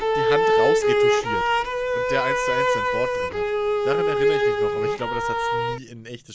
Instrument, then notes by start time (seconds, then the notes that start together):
violin
0.00 A4
0.81 G#4
1.23 A#4
1.64 B4
3.32 G#4
4.98 A#4